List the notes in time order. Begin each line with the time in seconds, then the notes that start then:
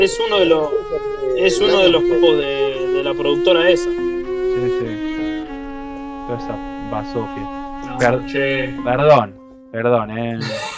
0.00 A#4
0.59 G#4
1.51 F#4
1.83 F4
2.42 G#4
2.74 F#4
3.03 F4
4.24 F#4
4.84 D#4
5.47 C#4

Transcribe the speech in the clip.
Es uno de los, es uno de los tipos de, de la productora esa. Sí, sí. Toda esa basofia. No, Per- che. Perdón, perdón, eh.